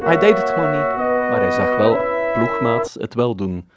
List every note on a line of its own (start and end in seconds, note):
0.00 0.95 A#3
0.00 1.91 F#4
0.00 0.97 C#5
0.00 0.98 E5
0.96 1.91 B3
0.96 2.40 B4
0.96 1.89 D#5
1.89 2.87 C#4
1.89 2.87 E4
1.89 2.84 E5
2.42 2.88 A#4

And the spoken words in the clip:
Hij deed het gewoon niet. Maar hij zag wel ploegmaats het wel doen.